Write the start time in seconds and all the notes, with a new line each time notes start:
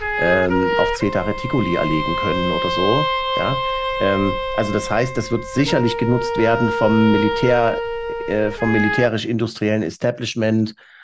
0.00 G#4
0.49 A#4
0.99 C5
5.66 A#4
8.58 G#4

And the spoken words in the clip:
ähm, auf Zeta Reticuli erlegen können oder so. Ja, ähm, also das heißt, das wird sicherlich genutzt werden vom Militär, äh, vom militärisch-industriellen Establishment,